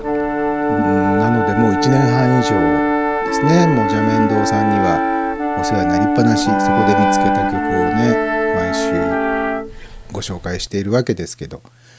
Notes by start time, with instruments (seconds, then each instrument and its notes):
0.00 bassoon D3, clarinet D4, oboe A4, flute F#5
2.15 bassoon D4
3.22 bassoon C#4, clarinet E4, flute A5
3.79 clarinet D4
4.28 clarinet E4, flute G5
5.35 clarinet D4, bassoon D4, flute F#5
6.43 bassoon G3, oboe B4, flute G5
7.50 bassoon A3, oboe A4, flute F#5
8.05 flute E5
8.58 clarinet C#4
9.09 oboe G4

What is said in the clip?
んなのでもう1年半以上ですね。もう邪面堂さんにはお世話になりっぱなし。そこで見つけた曲をね毎週ご紹介しているわけですけど